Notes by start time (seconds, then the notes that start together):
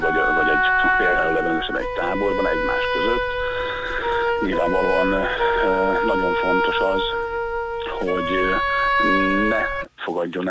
0.00 F#4
1.80 B4
4.01 A#4
4.51 B4
5.38 A#4
8.06 C#5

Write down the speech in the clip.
vagy, vagy egy például ebben egy táborban egymás között. Nyilvánvalóan nagyon fontos az, hogy ne fogadjon